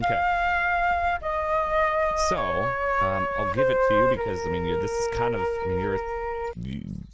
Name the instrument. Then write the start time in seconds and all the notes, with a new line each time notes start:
flute
0.01 F5
1.21 D#5
2.35 C#5
3.56 C5
4.16 A#4